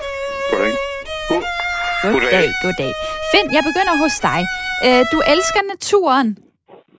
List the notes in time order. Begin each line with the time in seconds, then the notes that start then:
0.00 C#5
1.05 D#5
1.41 F5
2.09 F#5
2.82 D#5
3.48 G#5
4.20 F#5
4.90 E5